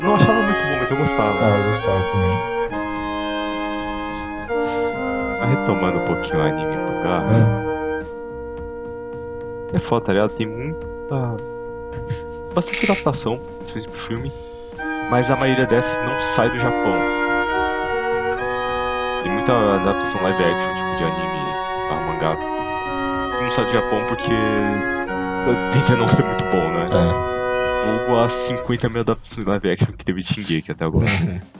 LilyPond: <<
  \new Staff \with { instrumentName = "trumpet" } { \time 4/4 \tempo 4 = 67 cis''8 dis''8 f''4 g''4 gis''4~ | gis''4 f''2 g''4~ | g''4 f''2.~ | f''1~ |
f''8 g''4 gis''4 f''4 fis''8~ | fis''8 gis''2 ais''4.~ | ais''2 gis''2 | fis''4 e''4 dis''2 | }
  \new Staff \with { instrumentName = "oboe" } { \time 4/4 gis'4 cis''2 c''4~ | c''4 ais'2.~ | ais'1~ | ais'1~ |
ais'4. b'4 ais'4.~ | ais'8 dis''4 cis''2~ cis''8~ | cis''4 dis''2 cis''8 gis'8 | ais'2 b'2 | }
  \new Staff \with { instrumentName = "saxophone" } { \time 4/4 f'8 fis'8 gis'4 ais'4 dis'4~ | dis'4 d'8 c'8 d'4 dis'4~ | dis'4 d'2.~ | d'1~ |
d'8 dis'2 f'4 fis'8~ | fis'4. f'4 fis'4.~ | fis'2. f'4 | cis'4 fis'2. | }
  \new Staff \with { instrumentName = "bassoon" } { \time 4/4 cis4 cis'8 c'8 ais4 gis4~ | gis4 ais8 gis8 g8 f8 dis8 f8 | g8 dis8 ais2.~ | ais1~ |
ais8 dis'2 d'4 dis'8 | ais8 b4 cis'4 fis4. | fis'8 f'8 dis'8 cis'8 b4 cis'4 | fis2 b2 | }
>>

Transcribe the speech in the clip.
Não achava muito bom, mas eu gostava. Ah, eu gostava também. Mas retomando um pouquinho o anime e mangá. Ah, É foda, tá ligado? Tem muita. Bastante adaptação que se fez pro filme. Mas a maioria dessas não sai do Japão. Tem muita adaptação live action, tipo de anime barra mangá. Que não sai do Japão porque. Tende a não ser muito bom, né? É. Vulgo as 50 mil adaptações live action que teve de Shingeki até agora.